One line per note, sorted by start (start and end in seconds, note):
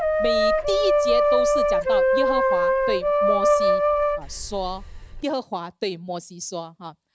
0.00 0.60 D#5
0.63 1.83 D5
1.84 3.00 C5
3.00 4.20 D5